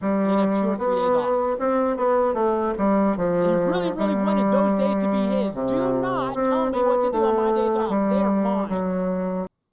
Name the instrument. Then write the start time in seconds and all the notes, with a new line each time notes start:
bassoon
0.01 G3
0.78 B3
1.59 C4
1.97 B3
2.34 A3
2.78 G3
3.17 F3
3.97 G3
5.54 C3
6.34 C4
6.72 B3
7.11 A3
7.88 G3
8.68 F#3